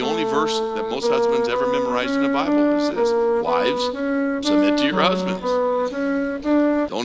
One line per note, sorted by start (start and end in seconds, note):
0.00 0.96 A3
1.01 1.50 A#3
1.50 1.99 B3
2.02 2.44 C#4
2.44 2.94 D4
2.95 3.44 A#3
3.44 3.92 B3
3.92 4.42 C#4
4.43 4.91 D4
4.91 5.40 F#3
5.41 5.90 B3
5.90 6.39 C#4
6.43 6.89 D4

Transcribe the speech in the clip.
only verse that most husbands ever memorize in the Bible is this Wives, submit to your husbands. Don't